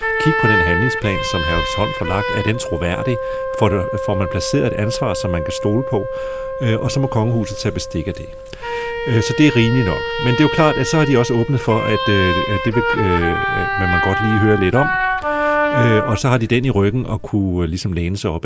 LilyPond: \new Staff \with { instrumentName = "oboe" } { \time 4/4 \tempo 4 = 118 a'2 c''2 | b'4 c''2.~ | c''1~ | c''1~ |
c''4 ais'2.~ | ais'2. c''4~ | c''4 ais'8 a'8 g'2~ | g'4 fis'4 d'2 | }